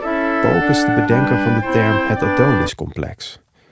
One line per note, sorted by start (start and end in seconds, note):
0.00 0.58 C#4
0.00 0.55 E4
0.00 1.07 A4
0.00 0.53 E5
0.53 1.62 D4
0.53 1.08 D4
0.53 1.06 F#5
1.08 1.61 G3
1.08 1.61 B4
1.08 2.69 G5
1.61 2.19 C4
1.61 2.15 E4
1.61 2.14 C5
2.15 2.70 B3
2.15 2.70 D4
2.15 2.69 D5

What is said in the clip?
Pope is de bedenker van de term het Adonis-complex.